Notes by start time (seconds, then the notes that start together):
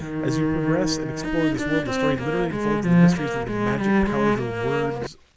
0.00 D#3
1.23 D#4
1.58 D4
1.86 C4
2.18 A#3
2.51 G#3
2.83 F3
3.15 A#3
3.47 G#3
3.79 G3
4.06 G#3
4.38 A#3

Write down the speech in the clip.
As you progress and explore this world, the story literally unfolds, in the mysteries of the magic powers of the words